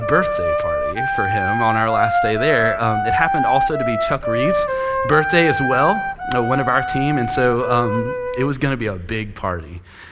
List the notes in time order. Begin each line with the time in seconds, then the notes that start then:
0.00 D5
0.94 G5
1.86 F5
2.33 E5
2.80 F#5
3.24 G5
3.71 E5
4.22 D5
4.67 C5
5.10 G5
6.18 F#5
7.58 B4